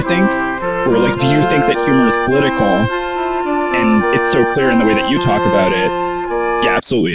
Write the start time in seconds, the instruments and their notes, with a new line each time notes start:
0.00 bassoon C3, clarinet E4, oboe G4, flute C5
0.60 bassoon F3, clarinet F4, oboe A4
0.89 bassoon G3, oboe A#4
1.16 bassoon A3, oboe C5, flute F5
1.73 bassoon A#3, oboe D5, flute G5
2.30 bassoon C4, clarinet E4, oboe C5
2.87 bassoon F4, clarinet F4, flute A5
3.15 bassoon E4
3.44 bassoon D4, oboe D5
3.69 bassoon C4
3.99 bassoon A#3, flute G5
4.56 bassoon C4, clarinet E4, oboe C5
5.11 bassoon F3, clarinet F4, flute A5
6.27 bassoon A#3, oboe D5, flute G#5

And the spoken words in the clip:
think, were like, do you mm-hmm. think that humor is political? And it's so clear in the way that you talk about it. Yeah, absolutely